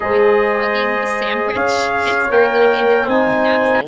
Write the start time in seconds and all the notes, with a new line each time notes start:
0.00 G#3 G#4 C5 D#5
1.54 C#4 C#5 F5
2.30 A#3 A#4 G5
3.05 C4 D#4 C5 G#5